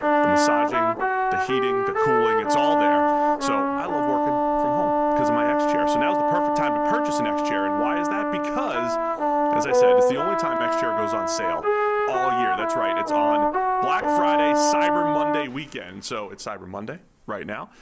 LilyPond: \new Staff \with { instrumentName = "trombone" } { \time 4/4 \tempo 4 = 124 d'4. e'8 fis'4 g'4 | a'4 d'2 cis'4 | d'1~ | d'1~ |
d'2 e'4 d'4 | b4 e'2. | gis'4 fis'4 e'4 d'4 | fis'4 d'2. | }